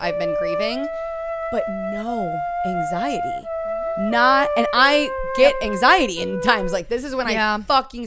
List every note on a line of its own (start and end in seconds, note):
0.00 0.68 D5
0.68 2.05 E5
2.05 3.42 F5
3.42 4.10 E5
4.10 4.75 D5
4.75 6.11 C5
6.15 6.83 B4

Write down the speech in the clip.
I've been grieving. But no anxiety. Mm-hmm. Not, and I get anxiety in times like this is when Yeah. I fucking